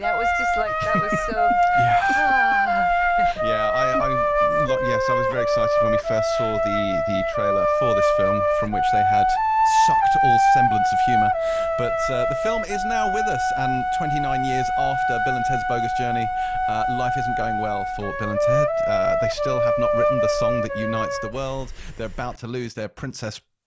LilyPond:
\new Staff \with { instrumentName = "flute" } { \time 4/4 \tempo 4 = 90 f''4 dis''4 f''4 g''4 | f''4 dis''4 d''4 c''4 | d''4 e''2 d''4~ | d''4 fis''4 a''4 g''4 |
fis''4 e''2 fis''4~ | fis''1~ | fis''2. cis''8 d''8 | e''4 d''2 cis''4 | }